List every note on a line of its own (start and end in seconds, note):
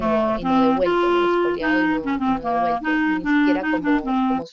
0.00 0.40 A3
0.42 0.82 C4
0.82 1.59 F4
1.59 1.99 D#4
2.03 2.18 C#4
2.18 2.38 C4
2.42 2.81 A#3
2.81 3.21 D#4
3.21 3.59 D4
3.59 3.79 D#4
3.81 4.01 D4
4.02 4.42 C4